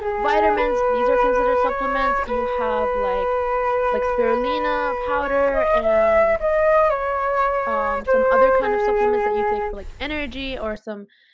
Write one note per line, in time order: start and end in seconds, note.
0.00 0.57 G#4
0.57 1.68 B4
1.68 2.25 C#5
2.27 5.21 B4
5.21 5.50 C#5
5.53 5.81 D#5
5.82 6.38 E5
6.39 6.89 D#5
6.89 8.02 C#5
8.06 8.62 C5
8.62 9.75 G#4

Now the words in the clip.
vitamins these are considered supplements you have like like spirulina powder and um, some other kind of supplements that you take for like energy or some